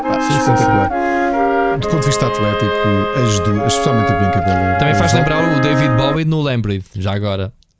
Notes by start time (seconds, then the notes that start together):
0.00 C4 D#4 C5 G#5
0.44 A#4 G5
0.87 C#4 F4 G#4 F5
1.32 G4 A#4
1.79 G#3 G#4 C5 D#5
3.53 C#3 C#5 F5
4.42 C#4 G#4
5.28 C4 D#4 D#5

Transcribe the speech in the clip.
Pá, espetacular. Do ponto de vista atlético, as duas, especialmente a Bianca Belair. Também faz lembrar o David Bowie no Lambrid, já agora.